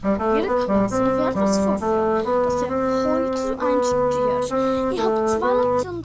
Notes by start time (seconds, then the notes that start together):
0.03 G3
0.18 A3
0.46 B3
0.67 G3
0.90 C4
1.34 G3
1.80 A3
2.23 B3
2.67 C4
3.58 B3
4.49 C4
4.96 A3
5.40 B3